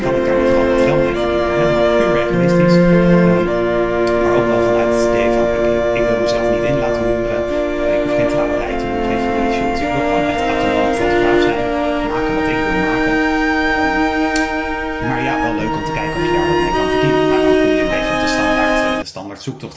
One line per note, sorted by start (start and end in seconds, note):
0.00 1.16 A3
0.00 1.14 C4
0.00 9.81 F4
0.00 1.14 C5
1.14 2.87 A#3
1.14 2.29 A#3
1.14 2.30 D5
2.29 3.44 F3
2.29 3.47 C5
2.91 3.46 A3
3.44 7.48 A#2
3.44 7.49 A#3
3.44 8.66 D5
7.49 8.66 A#3
7.49 8.64 D4
8.65 9.80 A3
8.65 9.81 C4
8.65 12.13 F5
9.80 10.37 A#3
9.80 10.39 D4
9.80 16.73 A#4
10.37 10.94 C4
10.37 10.97 D#4
10.98 11.53 D4
10.98 11.55 F4
11.53 12.10 A#3
11.53 12.12 D4
12.10 15.56 D#4
12.10 16.15 D#4
12.10 15.01 G5
15.02 15.59 G#5
15.58 16.71 D#3
15.58 17.90 A#5
16.15 16.71 F4
16.71 17.87 D#4
16.71 17.87 F#4
16.71 19.02 D#5
17.87 19.02 C4
17.87 19.02 D#4
17.87 19.02 G#5